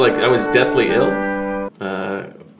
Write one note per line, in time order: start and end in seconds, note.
0.00 0.85 D3
0.00 1.68 D4
0.00 0.85 F#4
0.00 0.85 A4
0.85 1.68 G3
0.85 1.68 G4
0.85 1.68 B4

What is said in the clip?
like I was deathly ill. Uh,